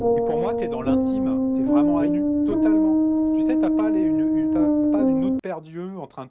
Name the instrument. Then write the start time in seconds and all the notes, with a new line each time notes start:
tuba
0.00 A#3
0.85 C4
1.66 D4
2.50 D#4
4.58 D4
4.97 C4